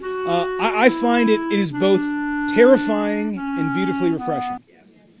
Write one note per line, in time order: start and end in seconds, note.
0.00 0.83 F#4
0.83 1.67 E4
1.70 3.33 D4
3.33 4.17 C#4
4.17 4.58 B3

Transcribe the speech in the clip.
Uh, I, I find it it is both terrifying and beautifully refreshing.